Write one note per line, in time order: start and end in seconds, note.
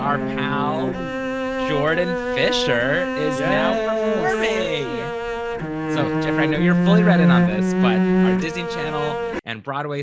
0.00 0.93 C3
0.93 1.87 C4
1.87 2.80 B3
2.80 3.74 C4
3.74 4.65 A3
4.65 5.59 A#3
5.60 6.54 D#3
6.56 7.50 F3
7.50 8.39 F#3
8.39 9.33 A#3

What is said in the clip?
our pal Jordan Fisher is now performing. Hey. So, hmm. Jeffrey, I know you're fully read in on this, but our Disney Channel and Broadway